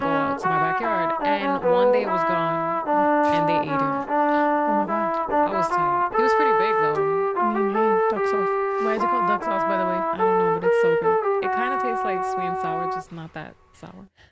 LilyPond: \new Staff \with { instrumentName = "trombone" } { \time 4/4 \tempo 4 = 147 cis'4 fis'4 e'4 d'8 cis'8 | b4 e'2 d'4~ | d'4 cis'4 d'2 | e'4 d'8 e'8 f'4 a'4~ |
a'4 g'4 f'8 g'8 a'4 | g'2 f'4 e'4~ | e'4 a'4 ais'4 a'8 g'8 | fis'1 | }